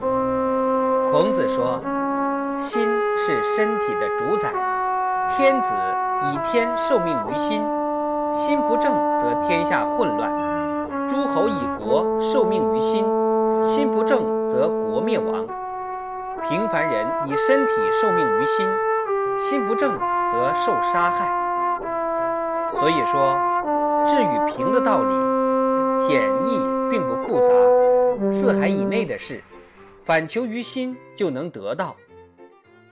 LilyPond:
\new Staff \with { instrumentName = "trombone" } { \time 4/4 \tempo 4 = 66 c'2 cis'4 gis'4~ | gis'4 fis'2 e'4 | d'1 | cis'4 a2.~ |
a4 fis'4 e'4 a'4~ | a'4 g'4 f'2 | e'4 f'4 d'4 c'4~ | c'2 b4 g4 | }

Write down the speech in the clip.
孔子说：“心是身体的主宰，天子以天受命于心，心不正则天下混乱；诸侯以国受命于心，心不正则国灭亡；平凡人以身体受命于心，心不正。”则受杀害。所以说，治与平的道理，简易并不复杂，四海以内的事，反求于心就能得到。